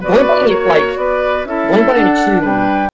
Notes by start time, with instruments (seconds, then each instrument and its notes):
0.00 bassoon B3, clarinet F#4, oboe B4, flute D5
0.47 bassoon A#3, flute C#5, oboe C#5
0.96 bassoon B3, oboe B4, flute D5
1.44 bassoon C#4, clarinet E4, oboe A4, flute E5
1.92 clarinet D4, bassoon D4, flute F#5
2.41 bassoon G3, oboe B4, flute G5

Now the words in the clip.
blink 182 like blink 182